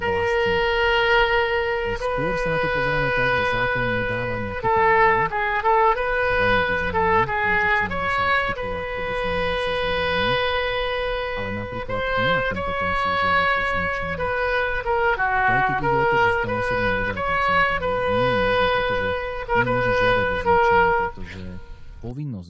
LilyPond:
\new Staff \with { instrumentName = "oboe" } { \time 4/4 \tempo 4 = 91 ais'2. b'4~ | b'2. a'4 | gis'8 a'8 b'4. a'8 gis'4 | cis''4 b'2.~ |
b'2 c''4 cis''4~ | cis''4. b'4 ais'8 fis'4 | ais'4 b'4 cis''4 b'4~ | b'4. ais'16 b'4~ b'16 ais'4 | }